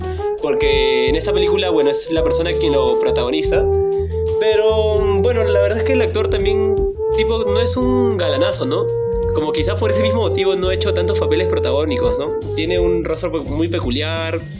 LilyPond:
\new Staff \with { instrumentName = "horn" } { \time 4/4 \tempo 4 = 147 fis'8 gis'8 a'2 gis'4 | a'4 b'4 a'2 | g'2 a'2 | g'4 b'4 a'4 g'4~ |
g'4 a'4 b'4 g'4 | c''4 ais'2. | c''4 g'4 a'2~ | a'4 b'4 a'8 gis'8 a'4 | }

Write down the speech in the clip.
Porque en esta película, bueno, es la persona quien lo protagoniza. Pero, bueno, la verdad es que el actor también, tipo, no es un galanazo, ¿no? Como quizás por ese mismo motivo no ha hecho tantos papeles protagónicos, ¿no? Tiene un rostro muy peculiar.